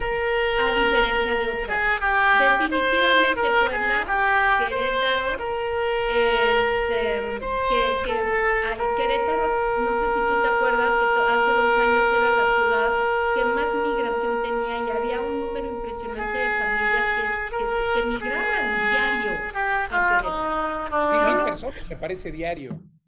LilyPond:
\new Staff \with { instrumentName = "oboe" } { \time 4/4 \tempo 4 = 89 ais'2~ ais'8 gis'8 g'4 | c''4 ais'8 gis'8 g'4 c''4 | ais'2. c''4 | a'4 ais'2.~ |
ais'1~ | ais'1 | gis'2 ais'4 gis'4~ | gis'4 g'8 f'8 dis'4 d'4 | }